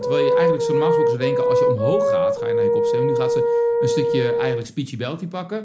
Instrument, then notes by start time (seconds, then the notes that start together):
horn
0.00 B4
0.57 A#4
1.19 B4
1.76 C#5
2.36 A#4